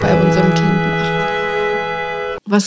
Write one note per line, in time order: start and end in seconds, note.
0.00 1.18 E3
0.00 2.38 G#4
0.00 2.38 B4
0.00 2.38 E5
1.18 2.38 G#3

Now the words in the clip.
bei unserem Kind macht. Was